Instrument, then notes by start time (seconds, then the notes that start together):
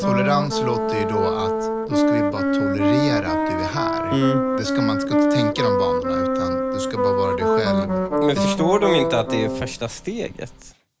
bassoon
0.00 G3
0.49 A3
1.89 D4
2.33 C#4
2.77 D4
3.26 D#4
3.73 E4
4.19 C4
4.62 C#4
5.09 D4
5.55 B3
6.01 C4
6.94 B3
7.38 A3
7.63 G3
7.87 F#3
8.09 D3
8.35 G3
8.57 F#3
8.79 E3
9.24 C3